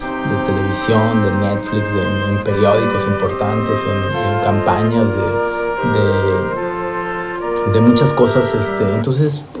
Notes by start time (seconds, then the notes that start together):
0.00 C3 D#4 G4 C5
0.79 C4
1.63 G#3 C5
2.45 G3 G4 B4 D5
3.28 C4 C5 D#5
4.11 A3 F4 F5
4.49 D#5
4.91 A#3 A#4 D5
5.76 D#3 G4 C5
6.53 F3 F4 A4
7.39 A#3 A#4 D5
8.21 A3 G4 E5
8.65 G3